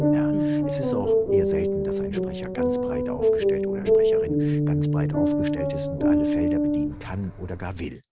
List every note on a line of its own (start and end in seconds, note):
0.00 0.62 D4
0.62 0.82 C#4
0.82 1.03 B3
1.04 1.25 A3
1.27 2.13 G3
2.14 2.56 F#3
2.56 3.19 B3
3.19 3.40 A3
3.40 3.83 G3
3.85 4.26 A3
4.26 5.12 D3
5.13 5.55 D4
5.55 5.98 C#4
6.00 6.86 D4